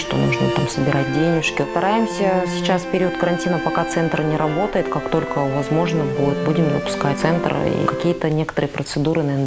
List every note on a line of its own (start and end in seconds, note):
0.00 0.72 A#3
0.00 0.72 F4
0.00 0.70 D5
0.00 0.72 A#5
0.71 1.07 C4
0.71 1.42 E4
0.71 4.20 C5
0.71 1.42 G5
1.09 1.43 A#3
1.43 2.10 A3
1.43 2.82 F4
1.43 2.82 A5
2.10 2.80 F3
2.82 4.02 C4
2.82 4.02 E4
2.82 4.37 G5
4.02 4.72 B3
4.02 4.72 D4
4.23 5.44 G4
4.37 4.72 F5
4.73 5.08 C4
4.73 6.81 C4
4.73 6.14 E5
5.10 5.44 B3
5.44 5.79 A3
5.44 6.84 A4
5.81 6.15 G3
6.14 6.81 F3
6.14 7.52 D5
6.81 7.51 G3
6.81 7.51 B3
6.81 7.18 G4
7.18 7.53 F4
7.52 8.23 C3
7.52 8.25 G3
7.52 8.23 E4
7.52 8.22 C5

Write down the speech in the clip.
что нужно там собирать денежки. Стараемся сейчас в период карантина, пока центр не работает, как только возможно будет, будем запускать центр и какие-то некоторые процедуры, наверное,